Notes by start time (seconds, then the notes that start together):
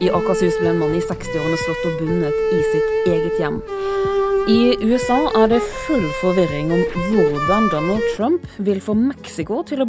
0.00 A4
1.23 B4
2.05 A4
3.67 G4
4.91 B4
5.30 A4
5.50 G#4
5.71 C5
6.70 A#4
6.94 C5
7.13 A4
7.35 D5
7.77 C5
7.96 A#4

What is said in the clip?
I Akershus ble en mann i 60-årene slått og bundet i sitt eget hjem. I USA er det full forvirring om hvordan Donald Trump vil få Mexico til å